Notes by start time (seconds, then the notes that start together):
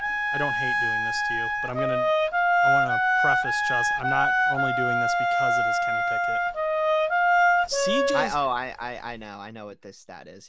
0.00 G#5
1.73 D#5
2.31 F5
2.87 F#5
3.44 G#5
4.01 F#5
4.55 F5
6.54 D#5
7.09 F5
7.71 C#5